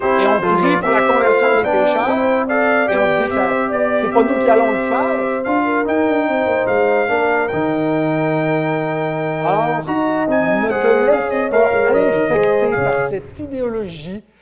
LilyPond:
<<
  \new Staff \with { instrumentName = "trumpet" } { \time 4/4 \tempo 4 = 146 c''4. d''8 e''4 f''4 | g''2 f''4 g''4 | e''4 d''4 e''2~ | e''4~ e''16 f''4 g''4.~ g''16~ |
g''16 f''2 g''4.~ g''16~ | g''1 | ais''4 gis''4 fis''4 f''8 dis''8 | f''4 dis''2 f''4 | }
  \new Staff \with { instrumentName = "horn" } { \time 4/4 g'4 a'8 b'8 c''2 | d''4 c''4 d''2 | c''4 d''4 c''2~ | c''4.~ c''16 ais'4. c''8.~ |
c''4~ c''16 ais'2~ ais'8.~ | ais'1 | dis''2 c''4 cis''4~ | cis''2 c''4 cis''4 | }
  \new Staff \with { instrumentName = "trombone" } { \time 4/4 e'4 f'4 g'4 f'8 e'8 | d'4 e'4 a'4 g'4~ | g'1~ | g'4~ g'16 f'4 dis'4.~ dis'16~ |
dis'4~ dis'16 d'4 dis'4.~ dis'16~ | dis'1 | fis'4 dis'4 gis'2 | ais'2 gis'2 | }
  \new Staff \with { instrumentName = "tuba" } { \time 4/4 c'4 f4 c'4 a4 | b4 c'2 b4 | c'4 b4 c'2~ | c'4~ c'16 d'4 dis'8 d'8 c'8 ais16~ |
ais16 gis4 ais4 dis4.~ dis16~ | dis1 | dis'4 c'4 gis4 cis'8 c'8 | ais8 gis8 fis8 dis8 gis4 cis4 | }
>>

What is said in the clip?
et on prie pour la conversion des pécheurs et on se dit, ce n'est pas nous qui allons le faire. Alors, ne te laisse pas infecter par cette idéologie